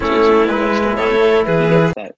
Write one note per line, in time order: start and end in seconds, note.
0.00 0.49 A3
0.00 0.48 C#4
0.00 0.94 E4
0.00 0.47 A4
0.47 0.97 G#3
0.47 1.93 E4
0.47 0.96 B4
0.96 1.46 A3
0.96 1.45 A4
0.96 1.45 C#5
1.45 1.93 E3
1.45 1.93 G#4
1.45 1.93 B4